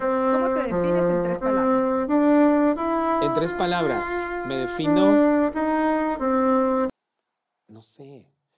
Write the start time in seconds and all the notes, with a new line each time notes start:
0.00 C4
0.70 F3
1.39 C4
2.07 D4
2.76 E4
3.44 F4
4.82 D4
5.53 D#4
6.19 C4